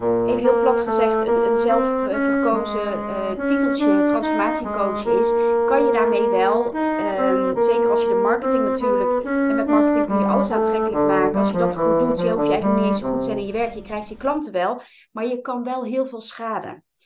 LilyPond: \new Staff \with { instrumentName = "bassoon" } { \time 4/4 \tempo 4 = 143 ais,4 ais4 a4 ais4 | c'4 cis'4 gis2 | cis'4 d'4 dis'4 gis4 | ais1 |
dis'4 c'4 ais2 | c'4 b4 cis'4 d'4 | g4 a4 d4 g8 f8 | e4 f8 d8 g4 c4 | }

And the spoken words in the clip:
even heel plat gezegd, een, een zelfverkozen uh, titeltje transformatiecoach is, kan je daarmee wel, um, zeker als je de marketing natuurlijk, en met marketing kun je alles aantrekkelijk maken. Als je dat goed doet, je hoeft je eigenlijk niet eens zo goed zijn in je werk, je krijgt je klanten wel, maar je kan wel heel veel schade.